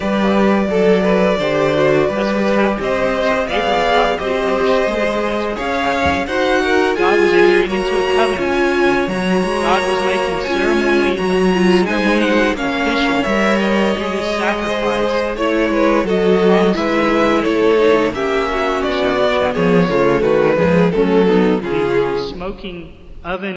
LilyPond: <<
  \new Staff \with { instrumentName = "violin" } { \time 4/4 \tempo 4 = 86 d''1 | dis''4 f''4 dis''2 | f''4 fis''4 gis''4 ais''4 | gis''4 ais''2 gis''4 |
ais''4 gis''8 fis''8 f''4 e''8 dis''8~ | dis''2 cis''4 dis''4 | e''4 cis''4 e''4 d''4 | cis''4 b'4 a'4 gis'4 | }
  \new Staff \with { instrumentName = "violin" } { \time 4/4 b'4 a'8 b'8 c''4 b'4 | c''4 d''4 c''2 | cis''4 c''8 ais'8 gis'4 cis''4~ | cis''1~ |
cis''4 c''4 cis''2~ | cis''4 c''4 cis''8 b'8 a'4 | b'4 a'4 g'8 fis'4. | gis'8 f'8 fis'8 gis'8 cis'8 dis'8 f'4 | }
  \new Staff \with { instrumentName = "viola" } { \time 4/4 g'4 a'4 g'8 fis'8 g'4~ | g'4 gis'4 g'4 gis'4~ | gis'4 fis'4 f'4 fis'4 | f'4 fis'2 f'4 |
fis'8 f'8 dis'4 cis'4 ais'4 | gis'2 e'4 fis'4 | e'4. dis'8 cis'4. b8~ | b8 a4 gis8 a8 b8 cis'4 | }
  \new Staff \with { instrumentName = "cello" } { \time 4/4 g4 fis4 d4 g4 | c'4 b4 c'4 gis4 | cis'4 dis'4 f'4 ais4 | cis'4 fis8 gis8 ais4 cis'4 |
fis4 gis4 ais4 g4 | gis2 a8 gis8 fis4 | gis4 a4 ais4 b4 | f8 cis8 dis8 f8 fis4 cis4 | }
>>